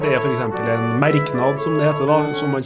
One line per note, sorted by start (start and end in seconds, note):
0.00 0.51 A3
0.00 0.50 E4
0.00 1.05 A4
0.00 0.51 C#5
0.50 1.03 F#3
0.50 1.02 F#4
0.50 1.03 D5
1.02 1.56 G#3
1.02 2.07 E4
1.02 1.57 B4
1.02 1.29 E5
1.33 1.56 D5
1.56 2.07 A3
1.56 2.58 A4
1.56 2.07 C#5
2.07 2.58 D3
2.07 2.31 D4
2.07 2.58 F#5
2.31 2.57 C#4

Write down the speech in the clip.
Det er f.eks. en merknad som det heter da, som man